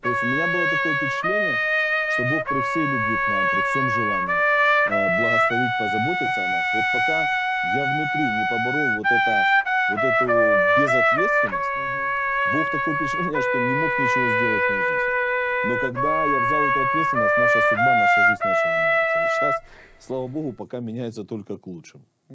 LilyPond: \new Staff \with { instrumentName = "trumpet" } { \time 4/4 \tempo 4 = 98 cis''2 dis''2 | cis''2. d''4 | e''4 fis''2.~ | fis''2~ fis''8. g''4 fis''16~ |
fis''16 e''8 d''4 e''8 d''8 cis''4~ cis''16~ | cis''4.~ cis''16 b'2~ b'16~ | b'2 cis''2 | d''4 f''4 e''2 | }